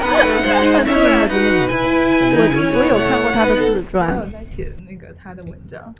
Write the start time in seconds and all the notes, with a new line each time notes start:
0.00 B3 D#4 B4 F#5
0.22 A3
0.41 G#3 C5
0.84 C#4 E4 C#5 E5
1.26 D#4 F#4 B4 F#5
1.68 E4 G#5
2.31 D#4
2.54 C#4 C#5
2.73 B3
2.91 A3 F#5
3.35 B3 D#4 B4
3.58 A4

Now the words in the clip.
因为最近他真的很红，感觉我我有看过他的自传，我有在写那个他的文章。